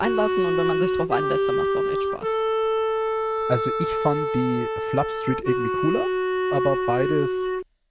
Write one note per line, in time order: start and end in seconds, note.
0.01 1.08 F#4
1.08 2.17 G4
2.21 5.43 A4
5.43 7.61 F#4